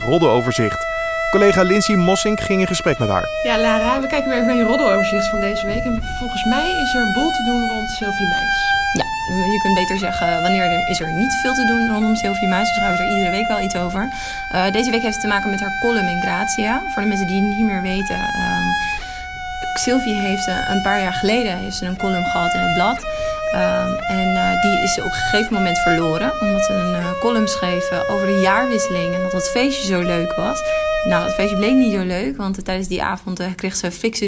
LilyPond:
\new Staff \with { instrumentName = "violin" } { \time 4/4 \tempo 4 = 60 e''2. dis''4 | e''2 fis''2 | g''4 a''4 f''4 g''4 | f''2 g''2~ |
g''2 gis''4 fis''4~ | fis''2 f''4 dis''4 | f''4 fis''8 f''8 dis''4 cis''4~ | cis''2 dis''2 | }